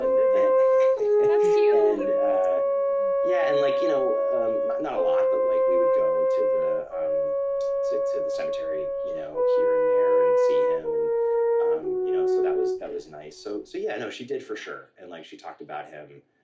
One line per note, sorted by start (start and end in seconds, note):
0.00 0.97 C5
0.97 1.95 G#4
1.98 4.93 C#5
4.94 6.89 C5
6.89 9.34 C#5
9.34 10.81 B4
10.83 11.82 A#4
11.83 12.81 F#4